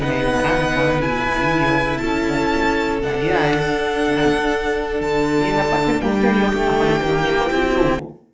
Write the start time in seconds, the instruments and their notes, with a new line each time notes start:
0.00 cello B3, viola D#4, violin B4 F#5
1.00 viola E4, cello E4, violin G#5
1.97 cello C#4, violin A4 A5
3.02 cello D4, viola D4, violin F#5
5.01 cello D3, violin A5
6.01 cello G3, violin G4 G5
6.53 cello A3
7.00 cello A#3
7.49 cello C4, viola E4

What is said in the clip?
medio naranja y amarillo y rojo, tonalidades naranjas. Y en la parte posterior aparecen los miembros del grupo,